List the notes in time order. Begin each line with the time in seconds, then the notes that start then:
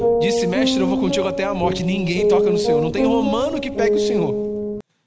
0.00 A#3
0.54 C4
1.06 C#4
1.61 F#3
2.16 G#3
2.64 A#3
2.96 C4
3.22 C#4
3.75 G#3